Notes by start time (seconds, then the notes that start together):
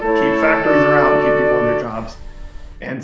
0.00 A3 E4 A4 C#5
0.63 D3 F#4 D5